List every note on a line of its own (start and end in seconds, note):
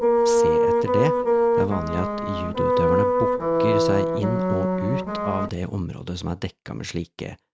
0.00 0.85 A#3
0.85 1.24 B3
1.24 1.66 A#3
1.69 2.54 G#3
2.54 3.38 B3
3.38 4.20 E3
4.20 5.05 F#3
5.05 5.47 G#3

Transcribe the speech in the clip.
se etter det. Det er vanlig at judoutøverne bukker seg inn og ut av det området som er dekka med slike